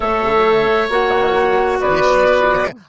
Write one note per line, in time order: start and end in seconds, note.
0.00 0.89 A3
0.00 0.88 A4
0.00 1.78 C#5
0.00 0.88 E5
0.89 1.78 A#3
0.89 2.67 F#4
0.89 1.81 F#5
1.80 2.67 B3
1.80 2.67 B4
1.80 2.67 D5